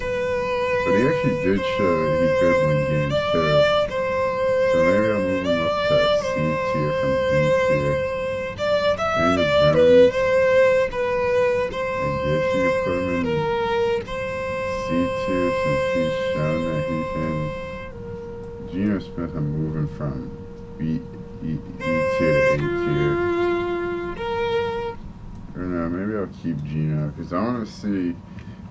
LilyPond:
\new Staff \with { instrumentName = "violin" } { \time 4/4 \tempo 4 = 77 b'2 c''2 | d''4 c''2 d''4 | c''2. d''8 e''8 | d''8 b'8 c''4 b'4 c''4~ |
c''4 ais'4 c''2~ | c''2. ais'4~ | ais'1 | c''4 f'2 ais'4 | }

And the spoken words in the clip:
But he actually did show that he could win games too. So maybe I'll move him up to C tier from D tier. Daniel Jones. I guess you could put him in C tier since he's shown that he can. Geno Smith, I'm moving from B, E, e tier to A tier. I don't know, maybe I'll keep Geno because I want to see